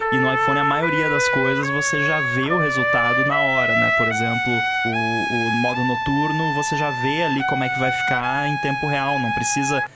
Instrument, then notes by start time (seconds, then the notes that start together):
trumpet
0.00 A4
0.82 B4
1.62 C#5
2.49 D5
3.31 E5
4.11 F#5
4.93 G#5
5.74 A5
7.39 F#5
8.22 G#5